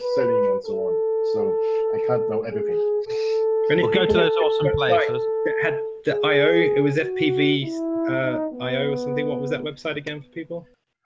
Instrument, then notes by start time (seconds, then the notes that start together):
horn
0.00 B4
0.64 A4
2.48 G#4
3.05 A4
6.06 G#4
6.99 F#4
7.61 E4
8.21 D#4
8.51 B3